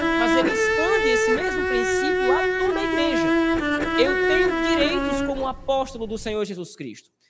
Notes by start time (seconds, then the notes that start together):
0.00 E4
0.48 A4
1.37 F#4
2.70 E4
3.59 D4
3.83 E4
4.05 F#4
4.49 E4
4.82 D4
4.90 C#4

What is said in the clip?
mas ele expande esse mesmo princípio a toda a igreja. Eu tenho direitos como apóstolo do Senhor Jesus Cristo.